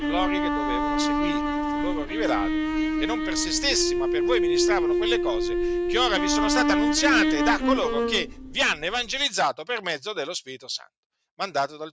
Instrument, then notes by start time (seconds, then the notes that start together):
viola
0.00 D4
2.09 D#4
3.69 F4
6.15 D4
6.96 D#4
7.36 D4
7.59 C4
7.83 A#3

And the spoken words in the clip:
glorie che dovevano seguire. E fu loro rivelato che non per se stessi, ma per voi ministravano quelle cose che ora vi sono state annunziate da coloro che vi hanno evangelizzato per mezzo dello Spirito Santo, mandato dal